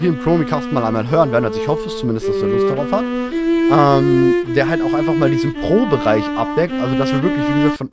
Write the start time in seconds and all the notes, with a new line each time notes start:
0.00 B3
1.08 A3
2.22 G3
2.77 B3
3.31 E4
3.89 F4
4.46 E4
5.55 D4
6.68 C4
7.22 D4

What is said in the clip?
hier im Chromicast mal einmal hören werden. Also ich hoffe es zumindest, dass er Lust darauf hat. Ähm, der halt auch einfach mal diesen Pro-Bereich abdeckt. Also, dass wir wirklich, wie gesagt, von,